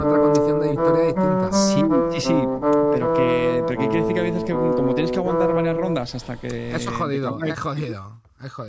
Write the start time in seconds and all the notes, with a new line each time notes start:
0.00 D3
0.75 E3
1.15 F#3
1.50 G3
1.88 E3
2.21 C3
2.60 D3
2.99 E3
3.73 A2
4.49 B2
5.24 E3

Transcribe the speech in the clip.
otra condición de victoria distinta. Sí, sí, sí, pero que, pero que quiere decir que a veces que como tienes que aguantar varias rondas hasta que... Eso es jodido, te- es jodido, es jodido.